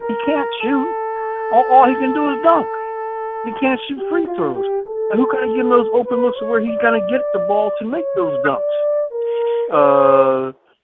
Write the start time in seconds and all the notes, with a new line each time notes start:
0.00 A#4
0.60 A4
3.96 G4
4.26 F4
4.55 G4
4.86 A4
6.04 B4
6.34 C#5
6.67 D5
7.89 C#5
8.51 D5
9.10 A#4
9.70 C5